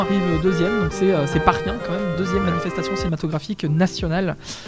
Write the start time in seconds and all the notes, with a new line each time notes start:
0.00 C4 G4 C5 D#5
0.44 A#3 G#4 D5 F5
0.68 G#3
0.90 G3 A#4 D#5 G5
1.11 F3
1.36 D#3
1.78 G#3 C5 F5
2.23 A#3 A#4 D5
2.48 G#4
2.66 C4 G4 C5 D#5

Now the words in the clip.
arrive euh, deuxième, donc c'est c'est pas rien quand même. Deuxième Ouais. manifestation cinématographique nationale